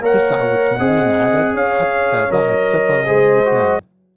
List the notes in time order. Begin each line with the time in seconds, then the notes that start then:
0.00 A#3 A#4 C#5 F#5
0.78 C4 G#4 D#5
1.53 C#4 C#5 F5
2.30 F#3 A#4 D#5
3.05 G#3 G#4 C5
3.44 F#4